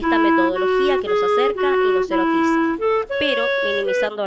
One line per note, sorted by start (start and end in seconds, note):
0.01 0.52 E4
0.52 1.03 F#4
1.03 1.54 G#4
1.54 2.05 F#4
2.08 2.78 E4
2.78 3.04 A4
3.09 3.85 C#5
3.85 4.08 B4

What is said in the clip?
esta metodología que nos acerca y nos erotiza, pero minimizando